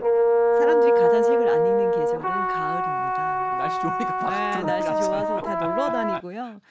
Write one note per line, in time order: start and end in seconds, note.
0.00 2.20 A#3
2.23 4.62 F#4
4.62 5.42 D#4
5.44 6.20 E4